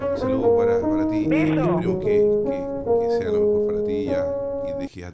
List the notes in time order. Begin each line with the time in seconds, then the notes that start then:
0.00 C#4
0.20 C4
0.41 A#3
0.82 D#4
1.22 D#3
1.62 F3
1.85 F#3
2.03 G#3
2.44 C#4
2.86 A#3
3.24 G#3
4.07 C#4